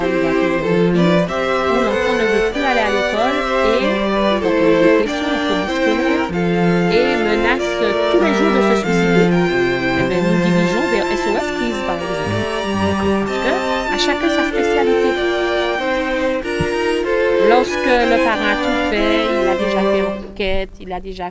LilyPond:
<<
  \new Staff \with { instrumentName = "violin" } { \time 4/4 \tempo 4 = 95 c''4. d''8 e''4 fis''4 | g''8 fis''8 e''4 d''4 c''4 | g''2 f''2 | d''4 e''4 f''8. g''4~ g''16 |
a''2. ais''4~ | ais''4 a''4. g''8 f''8 g''8~ | g''2 ais''4 c''4 | gis''8 g''16 gis''16 g''8 f''8 e''4 d''4 | }
  \new Staff \with { instrumentName = "violin" } { \time 4/4 g'4 a'8 b'8 c''2 | d''4. c''4 b'8 a'4 | d''4 c''8 ais'8 a'2 | ais'2 a'8. ais'16 c''4~ |
c''2 d''2~ | d''4 dis''4 d''4 a'4 | d''4 c''4 ais'4 a'4 | b'8 c''8 d''4 c''2 | }
  \new Staff \with { instrumentName = "viola" } { \time 4/4 e'4 f'4 g'4 a'4 | g'2~ g'8. f'16 e'4 | d'4 e'4 f'2~ | f'4 g'4 c'8 f'4 e'8 |
f'2. g'4~ | g'2 f'8 e'8 f'4~ | f'4 dis'4 f'2~ | f'8 e'8 d'4 e'8 f'8 g'4 | }
  \new Staff \with { instrumentName = "cello" } { \time 4/4 c'4 f4 c'4 b8 a8 | b4 c'4 g4 a4 | ais4 c'4 f4 d'8 c'8 | ais8 a8 g4 f4 c4 |
f4 f'8 e'8 d'8 c'8 ais8 a8 | g4 c'4 d'4. c'8 | ais4 c'4 d'8 dis'8 f'8 e'8 | d'8 c'8 b4 c'4 g4 | }
>>